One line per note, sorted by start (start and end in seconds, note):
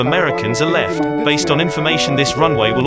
0.00 0.95 C#4
0.00 0.94 E4
0.00 1.88 A4
0.00 0.94 E5
0.94 1.41 D4
0.94 1.42 D4
0.94 2.81 F#5
1.43 1.87 C#4
1.43 1.89 E4
1.87 2.34 B3
1.87 2.81 F#4
1.87 2.36 D5
2.34 2.81 A3
2.34 2.81 C#5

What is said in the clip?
Americans are left. Based on information, this runway will